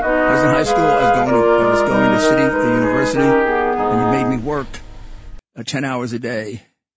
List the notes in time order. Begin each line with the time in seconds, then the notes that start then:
0.00 B3 D#4 F#4 D#5
0.62 G#3 G#4 B4 F5
1.26 A#3 F4 A#4 D5
1.60 G#3
1.89 G3 D#4 D#5
2.20 D#3
2.51 G#3 B4
2.82 G#4
3.13 D#3 C#4 G4 A#4
3.44 B3 G#4
3.76 G#2 D#4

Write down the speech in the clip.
I was in high school. I was going to, I was going to city, a university and you made me work uh, 10 hours a day